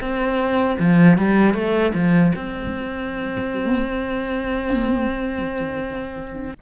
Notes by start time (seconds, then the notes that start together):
0.00 C4
0.79 F3
1.17 G3
1.53 A3
1.93 F3
2.35 C4